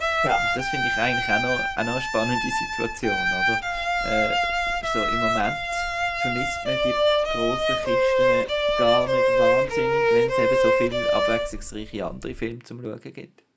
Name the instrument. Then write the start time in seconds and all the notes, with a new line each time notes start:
violin
0.00 E5
0.28 F5
0.58 G5
1.77 A5
3.02 G5
3.61 F5
4.82 E5
5.44 F5
6.65 D5
7.25 D#5
7.85 C5
8.48 D5
9.06 C5
9.69 A#4
10.28 C5
10.91 D5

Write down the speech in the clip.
Ja. Und das finde ich eigentlich auch noch, auch noch eine spannende Situation, oder? Äh, so im Moment vermisst man die grossen Kisten gar nicht wahnsinnig, wenn es eben so viele abwechslungsreiche andere Filme zum Schauen gibt.